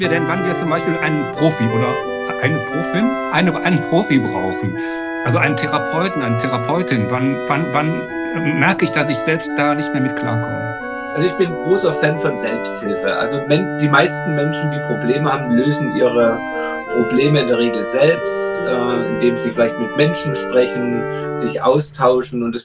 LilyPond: <<
  \new Staff \with { instrumentName = "clarinet" } { \time 4/4 \tempo 4 = 89 e''2 d''2 | e''4 fis''2 gis''4 | fis''4 e''4 dis''2 | gis''4 e''4 fis''2~ |
fis''2~ fis''8 e''4. | fis''2. a''4 | g''4 f''8 dis''8 d''2 | c''4 d''4 ais'4 a'4 | }
  \new Staff \with { instrumentName = "trumpet" } { \time 4/4 g'4 c''4 b'8 c''8 d''4~ | d''8 c''8 b'2. | cis''2 b'2~ | b'4 a'2. |
cis''4 fis'4 b'4 a'4~ | a'1 | c''2 ais'2~ | ais'4 a'4. g'4 fis'8 | }
  \new Staff \with { instrumentName = "horn" } { \time 4/4 e'8 f'8 g'2.~ | g'4 f'4 fis'4 e'4 | cis'4 fis'2. | e'2 d'2 |
cis'4 d'2 cis'4 | d'1 | dis'4 f'2 g'4~ | g'4 d'2. | }
  \new Staff \with { instrumentName = "tuba" } { \time 4/4 c8 d8 e8 f8 g8 a8 b4 | c'4 d'4 dis'4 e'4 | ais2 b2 | e'4 cis'4 d'4. cis'8 |
b8 ais8 b8 a8 g4 a4 | d2. d'4 | c'8 ais8 a4 ais4 g8 f8 | e4 fis4 g4 d4 | }
>>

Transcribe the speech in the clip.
wir denn, wann wir zum Beispiel einen Profi oder eine Profin, eine, einen Profi brauchen? Also einen Therapeuten, eine Therapeutin. Wann, wann, wann äh, merke ich, dass ich selbst da nicht mehr mit klarkomme? Also ich bin großer Fan von Selbsthilfe. Also die meisten Menschen, die Probleme haben, lösen ihre Probleme in der Regel selbst, äh, indem sie vielleicht mit Menschen sprechen, sich austauschen und das